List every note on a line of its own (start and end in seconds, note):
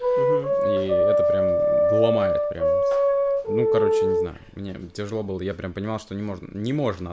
0.00 0.42 B4
0.42 0.85 C#5
0.88 2.58 D5
2.58 3.44 C#5
3.45 4.31 A4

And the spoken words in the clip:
Мгм. И это прям ломает, прям. Ну, короче, не знаю, мне тяжело было, я прям понимал, что не можно, не можно